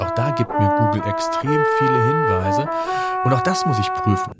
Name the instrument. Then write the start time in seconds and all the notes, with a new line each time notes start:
trombone
0.00 E4
0.52 D4
0.97 E4
1.45 A4
2.42 D4
2.65 E4
2.86 F#4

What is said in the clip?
Auch da gibt mir Google extrem viele Hinweise. Und auch das muss ich prüfen.